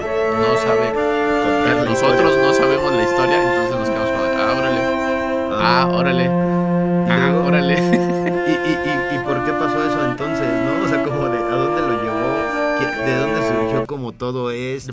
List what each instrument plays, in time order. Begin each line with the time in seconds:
0.00 cello A3, horn A4, saxophone C#5, violin E5
0.93 cello D4, saxophone D5, violin F5
1.84 cello E4, horn G4, saxophone C5, violin G5
2.76 horn F4, cello F4, violin A5
3.70 cello C4, horn E4, violin G5
5.56 cello F3, horn F4, violin A5
8.33 cello F4
9.23 cello D4, saxophone D5
10.18 cello C#4, horn E4, saxophone E5
11.07 cello A#3, horn F4, saxophone D5
12.01 horn E4, violin G5
12.47 horn D4
12.93 cello A3, horn E4, saxophone C#5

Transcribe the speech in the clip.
no sabe Contar la nosotros historia. no sabemos la historia, entonces nos quedamos como de, ah, órale, Ah, ah, órale, y ah, luego, órale. y, y, y, ¿y por qué pasó eso entonces, no? O sea, como de, ¿a dónde lo llevó? ¿Qué- ¿De dónde surgió como todo De esto?